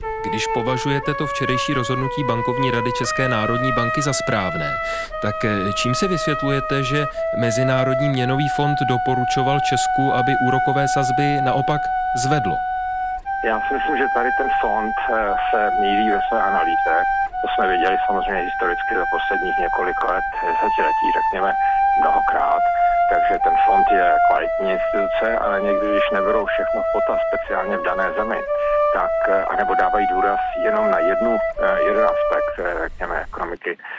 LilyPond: \new Staff \with { instrumentName = "flute" } { \time 4/4 \tempo 4 = 59 a'4 cis''4 b'4 dis''4 | e''4 dis''2 e''4 | fis''1~ | fis''4 g''2 fis''4 |
g''4 fis''4 g''2 | a''4 g''4 f''4 g''8 f''8 | e''4 d''4 e''4 cis''4 | d''8 e''8 fis''4 e''4 d''4 | }